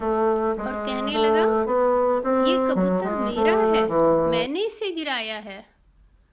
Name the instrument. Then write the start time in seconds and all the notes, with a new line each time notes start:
bassoon
0.00 A3
0.57 G#3
1.12 A3
1.66 B3
2.23 C4
2.75 F#3
3.03 G#3
3.35 A3
3.88 E3